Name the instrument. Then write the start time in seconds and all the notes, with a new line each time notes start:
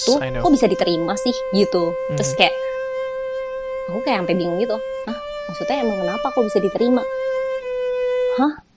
violin
0.00 C5
5.07 D5
6.78 C5
7.61 B4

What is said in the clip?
itu kok bisa diterima sih gitu. Terus Mhm. kayak aku kayak sampai bingung gitu. Hah, maksudnya emang kenapa kok bisa diterima? Hah?